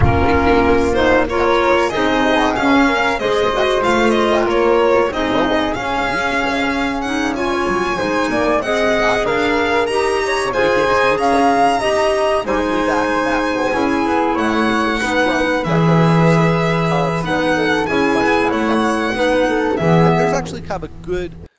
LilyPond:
<<
  \new Staff \with { instrumentName = "violin" } { \time 4/4 \tempo 4 = 94 ais'4. c''8 cis''4 dis''4 | f''4 dis''4 f''8 dis''8 cis''4 | dis''4 f''2 fis''8 gis''8~ | gis''4. fis''4 f''4 ais''8~ |
ais''8 gis''4 ais''2 gis''8~ | gis''2~ gis''8 fis''4.~ | fis''8 e''2~ e''8 fis''4 | gis''4 fis''2 e''4 | }
  \new Staff \with { instrumentName = "flute" } { \time 4/4 f'2 ais'4 gis'4~ | gis'8 ais'8 c''2 ais'4 | gis'2.~ gis'8 cis''8~ | cis''8 c''8 d''8 dis''4 ais'4. |
cis''8 c''4 f''4 dis''4 c''8~ | c''4. gis'4 cis''4 b'8~ | b'2.~ b'8 a'8 | gis'4 cis''4 b'8 a'8 gis'4 | }
  \new Staff \with { instrumentName = "clarinet" } { \time 4/4 cis'4. dis'8 f'4 dis'4 | cis'4 gis'8 fis'8 f'2 | dis'4 cis'2 dis'8 f'8~ | f'8 dis'4 gis'2 g'8~ |
g'8 gis'2 g'4 dis'8~ | dis'4. e'2 dis'8~ | dis'8 gis'2~ gis'8 dis'4 | e'2 dis'4 b4 | }
  \new Staff \with { instrumentName = "double bass" } { \time 4/4 ais2. c'4 | cis'4 gis4 a4 ais4 | c'4 cis'2. | fis8 gis8 ais8 c'4 d'4 dis'8~ |
dis'8 f'8 dis'8 cis'4 dis'4 gis8~ | gis4. cis'8 b8 a4 b8~ | b8 e2~ e8 b4 | cis'8 b8 a4 b4 e4 | }
>>